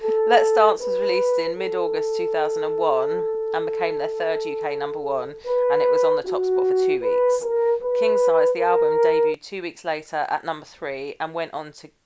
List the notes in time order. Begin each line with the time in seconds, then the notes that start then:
0.00 A4
0.79 B4
1.55 A4
5.44 B4
6.24 F#4
7.01 B4
7.41 A#4
7.80 B4
8.57 A#4